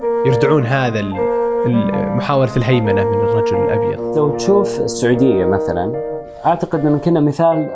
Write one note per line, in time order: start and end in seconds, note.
0.00 0.57 A#3
0.57 1.13 G#3
1.15 1.70 A#3
1.70 2.27 G3
2.29 2.83 G#3
2.83 3.94 A#3
3.94 5.07 A#2
5.09 6.23 D#3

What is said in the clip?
يردعون هذا ال- ال- محاولة الهيمنة من الرجل الأبيض. لو تشوف السعودية مثلا أعتقد إن كنا مثال